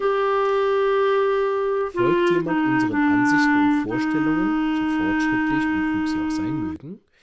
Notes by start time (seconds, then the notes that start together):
0.00 G4
1.94 F4
2.44 D#4
2.89 D4
3.87 D#4